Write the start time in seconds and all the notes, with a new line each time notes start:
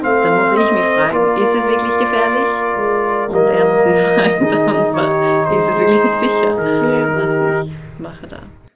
0.00 A3 C4 C5 F5
0.56 D#5
1.10 A#3 F4 A#4 D5
2.76 G#3
3.29 G3 A#3 D#5
3.84 F3
4.37 D#3 D#4 G#4
4.93 G4 C#5
5.45 G#3 G#4 C5
6.57 D#3 A#4
7.13 G4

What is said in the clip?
Da muss ich mich fragen, ist es wirklich gefährlich? Und er muss sich fragen, dann ist es wirklich sicher, yeah. was ich mache da.